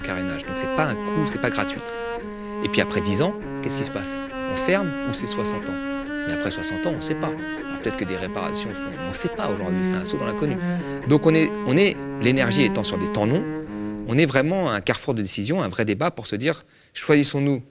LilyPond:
\new Staff \with { instrumentName = "cello" } { \time 4/4 \tempo 4 = 136 cis'4 c'4 gis4 cis'4 | ais4 gis2~ gis8. cis16~ | cis8. cis'4 c'4 cis'4 gis16~ | gis8. cis'4 d'4 dis'4 dis16~ |
dis8. dis'8 cis'8 c'8 ais8 gis4 cis'16~ | cis'16 c'8 ais8 gis8 fis4 gis4 fis16 | f8 cis8 gis2 cis4 | g4 gis4 dis4 gis,4 | }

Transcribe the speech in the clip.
carénage. Donc ce n'est pas un coût, ce n'est pas gratuit. Et puis après 10 ans, qu'est-ce qui se passe? On ferme ou c'est 60 ans? Mais après 60 ans, on ne sait pas. Alors peut-être que des réparations on ne sait pas aujourd'hui, c'est un saut dans l'inconnu. Donc on est, l'énergie étant sur des temps longs, on est vraiment à un carrefour de décision, un vrai débat pour se dire, choisissons-nous